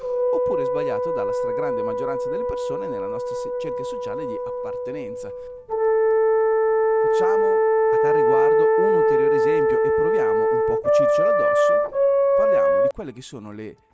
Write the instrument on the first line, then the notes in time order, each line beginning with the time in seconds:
horn
0.00 B4
5.68 A4
10.84 D5
11.91 C#5